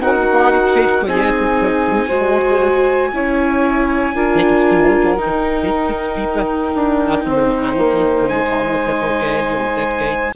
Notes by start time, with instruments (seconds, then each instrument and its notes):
0.00 bassoon D#4, viola F#4, saxophone A#4, trumpet F#5
1.05 bassoon C4, viola D#4, saxophone G#4, trumpet G#5
2.06 bassoon G#3, viola F#4, saxophone C5
3.12 bassoon C#4, viola E4, saxophone C#5
4.14 bassoon D4, viola F4, saxophone A#4
5.16 bassoon D#4, viola D#4, trumpet G5
6.74 bassoon D4
7.24 bassoon C4, saxophone C5
7.77 bassoon A#3
8.28 bassoon G#3, trumpet G#5